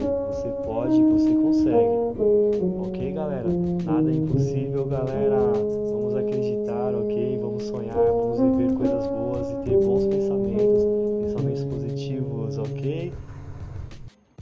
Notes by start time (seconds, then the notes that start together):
0.00 C#4
0.84 D#4
1.71 A#3
2.18 G#3
2.59 F#3
3.44 F3
3.85 D#3
4.32 C#3
5.13 G#3
7.94 A#3
8.36 C4
8.81 C#4
9.67 G3
10.52 G#3
11.37 C#3